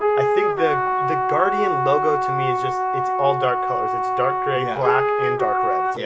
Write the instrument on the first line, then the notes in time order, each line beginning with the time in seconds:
trombone
0.00 G#4
0.56 F#4
4.82 G#4
5.39 F#4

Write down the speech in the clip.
I think the the Guardian logo to me is just it's all dark colors. It's dark gray, Yeah. black, and dark red. So Yeah.